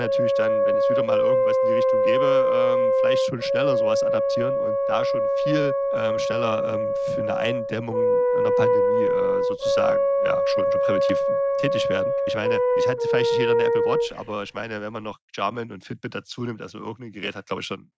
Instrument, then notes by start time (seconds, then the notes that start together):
horn
0.00 C#5
1.07 C5
3.38 C#5
7.91 B4
9.59 C#5
12.42 B4
12.98 A#4